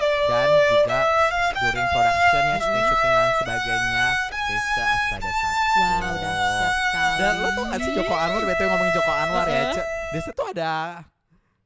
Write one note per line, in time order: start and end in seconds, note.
0.00 0.86 D5
0.88 1.31 E5
1.31 1.52 F5
1.55 1.75 G5
1.75 2.60 F5
2.60 3.45 E5
3.45 4.31 F#5
4.31 5.17 G#5
5.21 6.01 A5
6.01 7.73 F#5
7.79 10.33 E5